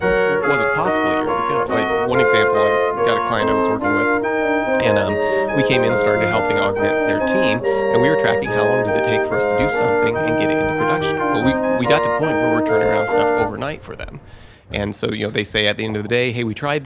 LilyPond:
<<
  \new Staff \with { instrumentName = "trumpet" } { \time 4/4 \tempo 4 = 142 fis''4 f''4 dis''4 cis''4 | dis''4 f''4 dis''4 cis''4 | c''4 f''4 g''4. gis''8 | ais''4 gis''8 g''8 f''2 |
g''4 gis''4 ais''2 | gis''4 g''4 f''2 | g''2.~ g''8 gis''8 | ais''4 g''4 f''2 | }
  \new Staff \with { instrumentName = "horn" } { \time 4/4 cis''2 ais'2 | a'8 ais'8 c''2 ais'4 | a'4 ais'2 c''4 | cis''4 c''2 ais'4~ |
ais'4 c''4 cis''2 | c''4 g'4 c''4 ais'4~ | ais'2. c''4 | d''4 ais'4 c''4 ais'4 | }
  \new Staff \with { instrumentName = "trombone" } { \time 4/4 ais'4 gis'4 fis'4 f'4 | fis'4 f'2. | dis'4 f'4 dis'2~ | dis'2. d'4 |
dis'2 ais2 | dis'2. d'4 | dis'4. f'8 g'8 f'8 dis'4 | f'4 dis'2 d'4 | }
  \new Staff \with { instrumentName = "tuba" } { \time 4/4 fis4 cis'4 dis'4 ais4 | c'8 ais8 a2 ais4 | c'4 d'4 dis'8 d'8 c'8 ais8 | gis8 g8 gis8 g8 gis8 f8 ais4 |
dis'8 d'8 c'4 g2 | gis4 ais4 gis4 ais4 | dis2 dis'8 d'8 c'4 | ais4 dis'4 a4 ais4 | }
>>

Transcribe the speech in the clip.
wasn't possible years ago. One example, I've got a client I was working with and um, we came in and started helping augment their team, and we were tracking how long does it take for us to do something and get it into production. Well, we, we got to the point where we're turning around stuff overnight for them. And so, you know, they say at the end of the day, hey, we tried